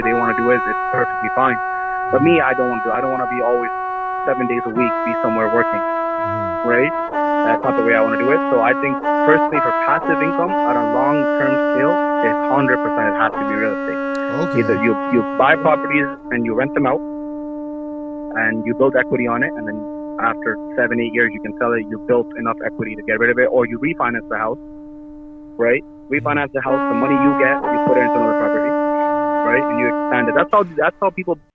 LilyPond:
\new Staff \with { instrumentName = "trombone" } { \time 4/4 \tempo 4 = 63 fis'1~ | fis'4 e'2~ e'8 d'8 | cis'4. d'8 e'8 cis'8 d'4~ | d'2 cis'2~ |
cis'4 d'2.~ | d'1~ | d'1 | cis'4 d'2. | }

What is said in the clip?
they want to do it, it's perfectly fine. But me, I don't want to do. I don't want to be always seven days a week be somewhere working. hmm Right? That's not the way I want to do it. So I think personally, for passive income on a long term scale, it's hundred percent. It has to be real estate. Okay. Either you you buy properties and you rent them out, and you build equity on it, and then after seven eight years you can sell it. You built enough equity to get rid of it, or you refinance the house, right? Refinance the house. The money you get, you put it into another property, Mm-hmm. right? And you expand it. That's how that's how people